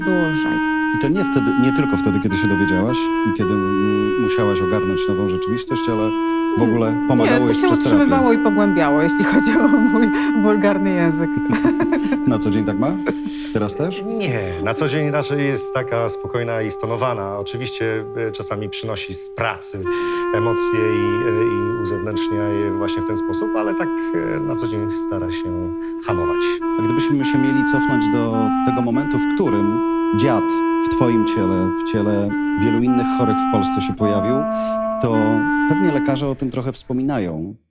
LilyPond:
\new Staff \with { instrumentName = "clarinet" } { \time 4/4 \tempo 4 = 53 dis'4 cis'4 dis'8 e'8 fis'4~ | fis'4 e'4 d'2~ | d'1 | g'1~ |
g'4. f'2 e'8~ | e'2. f'8 e'8 | d'4 c'8 d'8 e'2~ | e'8 d'8 c'4 a4 d'4 | }